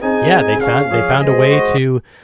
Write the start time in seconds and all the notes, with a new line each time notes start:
0.00 C4 D#4 G#4 G#5
0.60 C#4 F5
0.89 F3 G#4 C#5
1.20 G#3 C5 D#5
1.50 F#4